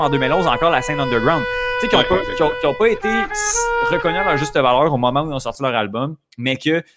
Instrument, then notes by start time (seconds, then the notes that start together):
oboe
0.00 A#4
0.50 B4
3.01 G4
3.29 G#4
3.53 A#4
4.04 G#4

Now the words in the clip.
en 2011 encore la scène underground. Tu sais, qui n'ont Ouais, pas, qui exactement. ont- qui ont pas été reconnus à leur juste valeur au moment où ils ont sorti leur album, mais que